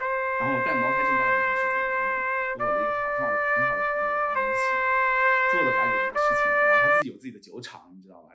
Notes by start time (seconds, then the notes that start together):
0.00 C5
2.59 D5
4.35 C5
6.14 D5